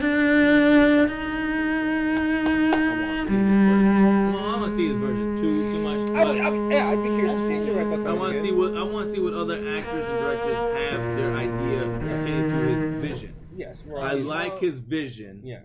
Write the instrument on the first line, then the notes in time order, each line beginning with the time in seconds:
cello
0.00 D4
1.08 D#4
3.28 G3
4.36 G#3
9.82 A#3
10.91 A#2
12.00 D#3